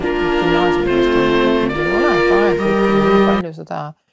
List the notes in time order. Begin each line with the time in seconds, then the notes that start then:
0.00 A#3 D4 F4 A#4
0.86 A3 C4 C5
1.68 A#3 D5
1.74 F4 A#4
2.57 G3 G4 D#5